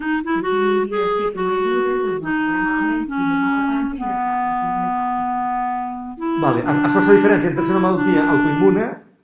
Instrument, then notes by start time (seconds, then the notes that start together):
clarinet
0.00 D#4
0.23 E4
0.42 F#4
0.88 G#4
1.34 F#4
2.21 D#4
3.06 C#4
3.97 B3
6.17 E4
6.61 D4
7.52 E4
7.93 D4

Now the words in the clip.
Que si un dia sé que m'he gluten, doncs me cauré malament, tindré mal de panxa i ja està, però que no era tòxic per jo. Vale. a- Això és la diferència entre ser una malaltia autoimmune